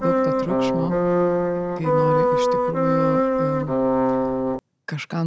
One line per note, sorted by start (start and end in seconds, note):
0.00 0.46 C4
0.46 0.88 C3
0.88 1.80 F3
1.83 2.73 B3
2.73 3.65 C4
3.65 4.58 C3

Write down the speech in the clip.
daug to triukšmo, kai nori iš tikrųjų kažką